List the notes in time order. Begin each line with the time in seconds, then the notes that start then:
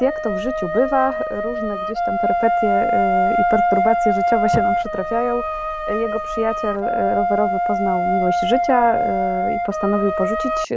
0.00 D#5
1.94 F5
4.83 D#5
6.80 F5
9.70 D#5